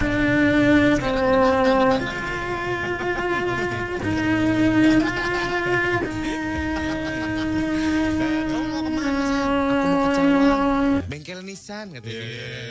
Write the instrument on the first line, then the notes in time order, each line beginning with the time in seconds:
cello
0.00 D4
1.00 C4
2.00 F4
4.03 D#4
5.01 F4
6.04 D#4
9.01 C#4